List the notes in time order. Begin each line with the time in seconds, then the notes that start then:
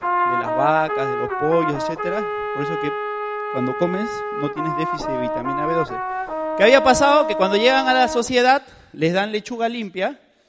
0.02 F4
0.45 D#4
0.88 G#4
1.29 F#4
1.51 F4
1.74 D#4
1.97 G#4
4.56 F4
5.01 D#4
5.44 F4
5.88 F#4
6.28 D#4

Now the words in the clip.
de las vacas, de los pollos, etcétera. Por eso que cuando comes no tienes déficit de vitamina B12. ¿Qué había pasado? Que cuando llegan a la sociedad les dan lechuga limpia